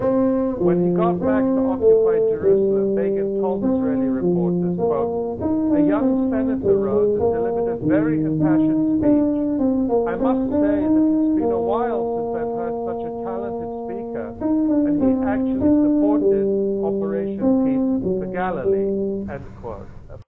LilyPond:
\new Staff \with { instrumentName = "tuba" } { \time 4/4 \tempo 4 = 100 c'4 f4 c'4 a4 | g2 c'4 f4 | ais4 dis'8 d'8 c'4 g8 gis8 | ais4 dis4 dis'4 d'4 |
c'8 ais8 c'8 d'8 dis'4 ais4~ | ais1 | dis'8 d'8 c'4 d'4 g4~ | g4 c'4 fis4 g4 | }